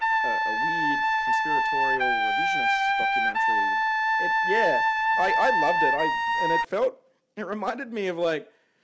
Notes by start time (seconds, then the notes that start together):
0.00 A5
1.99 G5
3.34 A5
5.98 A#5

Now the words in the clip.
a, a weird conspiratorial revisionist documentary. It yeah I, I loved it. I and it felt it reminded me of like